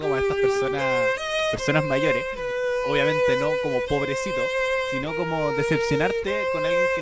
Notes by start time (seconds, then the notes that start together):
0.01 G4
0.78 C5
1.17 D#5
1.58 C5
2.35 B4
3.87 C5
5.06 A#4
6.26 C5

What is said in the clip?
como a estas personas, personas mayores, obviamente no como pobrecito, sino como decepcionarte con alguien que